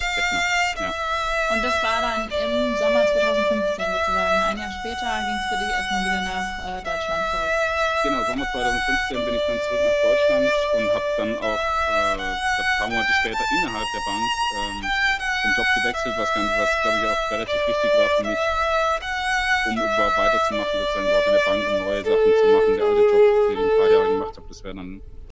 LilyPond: \new Staff \with { instrumentName = "violin" } { \time 4/4 \tempo 4 = 79 f''4 e''2 d''4~ | d''4 e''4 fis''2~ | fis''4 e''2 fis''4 | d''2. e''4 |
fis''4 g''8 a''8 ais''4. g''8 | fis''4 e''2 d''4 | e''4 fis''4 e''4 d''4~ | d''4 a'4 gis'4 a'4 | }